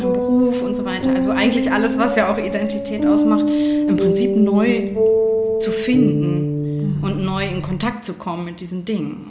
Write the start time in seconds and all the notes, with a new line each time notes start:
0.00 B3
1.01 C4
1.99 C#4
2.98 D4
3.96 G3
4.94 A3
5.93 D3